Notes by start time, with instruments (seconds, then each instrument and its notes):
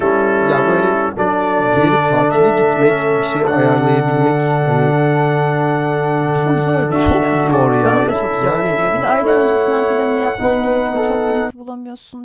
0.00 tuba G3, trombone C#4, horn E4, trumpet A4
1.16 tuba F#3, trombone D4, horn A4, trumpet D5
1.74 tuba D3
2.30 tuba A3, trumpet E5
2.86 trombone C#4
3.45 tuba D3, trombone D4, trumpet F#5
6.90 tuba D4, trombone F#4, trumpet E5
7.52 trumpet D5
8.08 tuba C#4, trombone E4, trumpet E5
9.21 tuba A3, horn C#5, trumpet F#5
10.38 tuba B3, trombone D#4, horn B4
10.95 horn A4